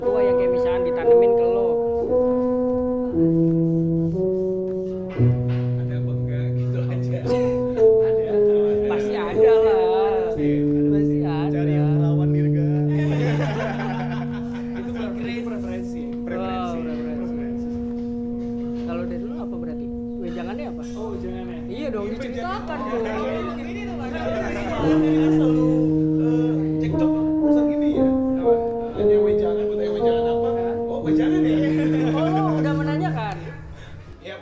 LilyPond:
\new Staff \with { instrumentName = "tuba" } { \time 4/4 \tempo 4 = 58 b4 ais4 b4 e4 | fis4 b,2 b8 a8 | gis4 a4 d2~ | d4 ais2.~ |
ais1~ | ais1 | dis2 dis'8 d'8 c'8 ais8 | gis4 ais4 dis2 | }